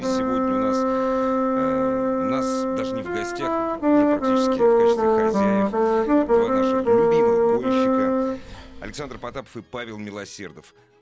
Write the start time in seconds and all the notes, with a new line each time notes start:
0.00 C4
3.04 F4
3.39 E4
3.81 D4
4.19 C4
4.57 A#3
4.95 A3
5.32 G3
5.71 A3
6.06 D4
6.28 A#3
6.46 C4
6.84 A#3
7.61 C4